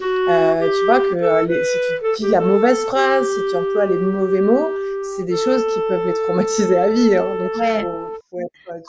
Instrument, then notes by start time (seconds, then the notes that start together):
clarinet
0.00 F#4
0.58 G4
1.19 A4
1.47 B4
2.01 A4
2.20 G4
2.35 A4
2.94 G4
5.28 A4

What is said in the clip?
euh, tu vois que euh, si tu dis la mauvaise phrase, si tu emploies les mauvais mots, c'est des choses qui peuvent les traumatiser à vie. Hein. donc il faut, être.